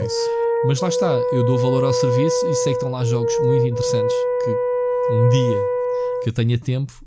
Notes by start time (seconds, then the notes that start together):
0.00 A#4
0.76 B4
2.99 A#4
3.71 B4